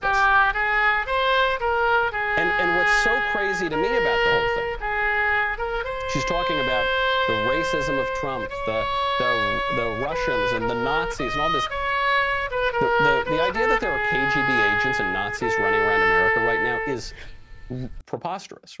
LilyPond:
\new Staff \with { instrumentName = "oboe" } { \time 4/4 \tempo 4 = 113 g'4 gis'4 c''4 ais'4 | gis'2. ais'4~ | ais'4 gis'4. ais'8 c''4~ | c''1 |
cis''2. b'4 | ais'4 dis''4 cis''4. b'8 | ais'4 b'8 a'8 gis'2~ | gis'4 a'2. | }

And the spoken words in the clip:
this. And, and what's so crazy to me about the whole thing She's talking about the racism of Trump, the, the, the Russians and the Nazis and all this. The, the, the idea that there are KGB agents and Nazis running around America right now is preposterous,